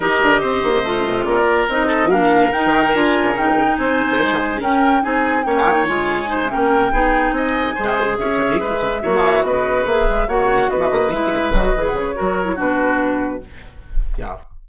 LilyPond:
<<
  \new Staff \with { instrumentName = "flute" } { \time 4/4 \tempo 4 = 143 dis''2. d''4 | dis''4 f''4 g''4 gis''4 | g''4 gis''2 g''4 | gis''4 g''4 gis''4. g''8~ |
g''4. gis''2 e''8~ | e''2~ e''8 dis''4 e''8~ | e''8 fis''4 dis''4 e''4 dis''8~ | dis''16 fis''16 cis''4. b'2 | }
  \new Staff \with { instrumentName = "oboe" } { \time 4/4 ais'4 c''2 ais'4~ | ais'8 a'8 ais'2.~ | ais'4 c''2 ais'4 | gis'4 cis''2 c''8 ais'8~ |
ais'8 gis'4 dis''4 c''4 cis''8~ | cis''8 b'4 cis''4 b'4.~ | b'8 cis''4 b'2~ b'8~ | b'4 ais'4 fis'2 | }
  \new Staff \with { instrumentName = "clarinet" } { \time 4/4 g'2 f'2 | dis'4 d'4 dis'4 f'4 | dis'2. cis'4 | dis'4 cis'8 dis'8 f'4 dis'8 cis'8~ |
cis'8 dis'2 gis'4.~ | gis'4. fis'2 gis'8~ | gis'8 fis'2 e'4 fis'8 | gis'4 fis'8. e'16 d'2 | }
  \new Staff \with { instrumentName = "bassoon" } { \time 4/4 dis'8 d'8 c'8 ais8 a4 ais4 | c'4 ais4 dis'4 d'4 | dis'4 c'4 gis4 cis'4 | c'4 ais4 gis4. ais8~ |
ais8 b4 c'4 gis4 cis'8~ | cis'8 gis4 ais4 b4 ais8 | gis8 ais4 b8 ais8 gis4 fis8 | e8 cis8 fis4 b,2 | }
>>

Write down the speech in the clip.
nicht irgendwie im äh, stromlinienförmig, äh, irgendwie gesellschaftlich äh, geradlinig ähm, äh, da irgendwie unterwegs ist und immer, äh, also nicht immer was Richtiges sagt, ähm, ja.